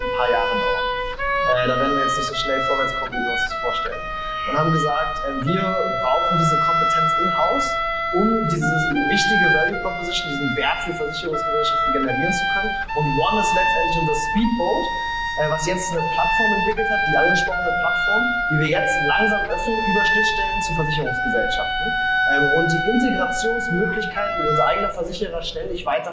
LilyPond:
\new Staff \with { instrumentName = "oboe" } { \time 4/4 \tempo 4 = 77 b'4. cis''8 dis''4 e''4 | fis''8 e''8 dis''2 e''4~ | e''2. f''8 g''8~ | g''8 f''2 e''4 g''8~ |
g''8 a''2 ais''4.~ | ais''8 a''4 g''4 f''4. | g''4 a''2 fis''4~ | fis''2. e''4 | }